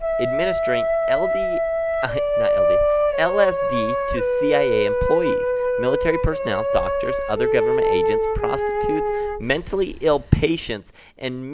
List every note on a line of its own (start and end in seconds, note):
0.00 2.07 E5
2.07 3.12 D5
3.12 4.16 C#5
4.16 6.27 B4
6.29 7.34 C#5
7.34 8.36 A4
8.36 9.42 G#4